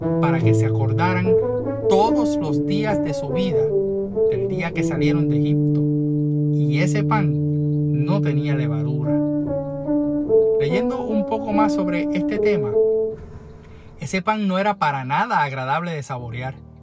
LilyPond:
\new Staff \with { instrumentName = "tuba" } { \time 4/4 \tempo 4 = 146 e4 a,2 a8 b8 | cis'8 a8 d'4 d4 d'8 cis'8 | b8 a8 g4 a8 g8 fis8 e8 | d1~ |
d1~ | d2 d'4 cis'4 | d'4 a4 b4 cis'4 | d'2 gis4 a4 | }